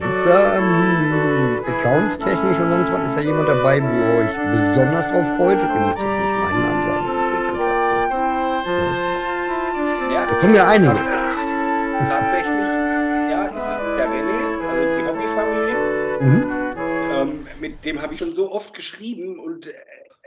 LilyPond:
<<
  \new Staff \with { instrumentName = "flute" } { \time 4/4 \tempo 4 = 111 d''4 cis''8 b'2~ b'8 | a'2 d''4 e''4 | fis''2 g''4 ais''4 | a''2 g''2 |
a''2. g''4~ | g''4 a''4 g''4 fis''4~ | fis''4 e''8 d''8 cis''4 b'4 | cis''8 d''8 b'2 cis''4 | }
  \new Staff \with { instrumentName = "oboe" } { \time 4/4 a'2. gis'4 | e'2 b'4 a'4~ | a'2 ais'8 c''8 d''4~ | d''4 a'4 d''4 c''4~ |
c''2 d''2 | c''8 ais'8 a'2.~ | a'4 b'4 a'4 gis'4 | a'2 gis'8 fis'8 gis'4 | }
  \new Staff \with { instrumentName = "clarinet" } { \time 4/4 fis'4 e'4 fis'4 e'8 d'8 | cis'2 fis'4 e'4 | d'2. g'4 | f'2. e'4 |
f'1 | e'2. d'4~ | d'4 b8 e'2~ e'8~ | e'4 fis'4 d'4 e'4 | }
  \new Staff \with { instrumentName = "bassoon" } { \time 4/4 fis8 gis8 a4 d4 e4 | a,2 b4 cis'4 | d'2 ais8 a8 g4 | d'4 c'4 ais4 c'4 |
f4 f'8 e'8 d'8 c'8 ais4 | c'4 cis'2 d'4~ | d'4 gis4 a4 e4 | a4 d4 b,4 e4 | }
>>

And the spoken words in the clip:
Gibt es da ähm, Accounts technisch und sonst was? Ist da jemand dabei, wo ihr euch besonders drauf freut? Ihr müsst jetzt nicht meinen Namen sagen. Ihr könnt ja. Äh, ja. Ja, Da kommen ja einige. tatsächlich, äh, ja, ist es der René, also die Hobby-Family. Mhm. Ähm, mit dem habe ich schon so oft geschrieben und äh,